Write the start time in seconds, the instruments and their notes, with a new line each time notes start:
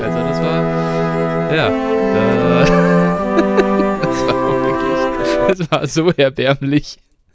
0.00 cello E3, saxophone B3, viola G#4, flute E5
1.59 cello A3, saxophone C4, viola A4
2.00 cello G3
2.38 cello F3, flute D5
3.16 cello G3, saxophone B3, viola G4
3.97 cello C3, saxophone E4, flute C5
4.74 cello C4
5.15 cello B3, flute D5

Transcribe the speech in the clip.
Also das war, ja, da, das war auch wirklich, das war so erbärmlich.